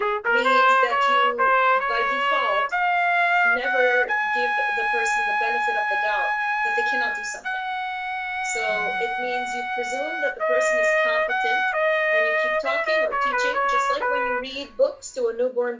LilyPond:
\new Staff \with { instrumentName = "trumpet" } { \time 4/4 \tempo 4 = 133 gis'8 ais'8 c''4 cis''4 c''4 | cis''2 f''2 | fis''4 gis''2.~ | gis''1~ |
gis''8 fis''2.~ fis''8~ | fis''2. dis''4~ | dis''4 fis''4 dis''2 | e''8 dis''8 cis''8 b'8 cis''4 b'4 | }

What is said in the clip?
means that you, by default, never give the person the benefit of the doubt that they cannot do something. So it means you presume that the person is competent and you keep talking or teaching, just like when you read books to a newborn